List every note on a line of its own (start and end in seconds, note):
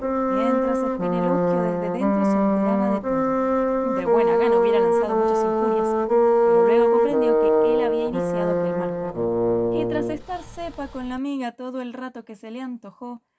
0.00 0.98 C4
0.98 1.99 F3
1.99 3.00 G3
3.02 4.04 C4
4.04 5.06 A#3
5.06 6.07 A3
6.07 7.09 A#3
7.09 8.11 D#3
8.11 9.13 F3
9.13 10.15 A#2